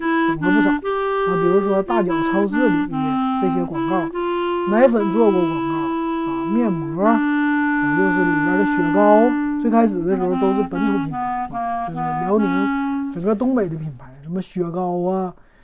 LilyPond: \new Staff \with { instrumentName = "clarinet" } { \time 4/4 \tempo 4 = 146 e'4 d'4 g'2~ | g'8 f'8 e'4 d'4 c'4~ | c'4 e'4 f'2 | e'1~ |
e'4 d'2.~ | d'1~ | d'8 c'16 b16 c'4 cis'4 b4 | ais4 b4 cis'2 | }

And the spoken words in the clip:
整了不少啊，比如说大脚超市里这些广告，奶粉做过广告啊，面膜啊，又是里边的雪糕，最开始的时候都是本土品牌嘛，就是辽宁整个东北的品牌，什么雪糕啊、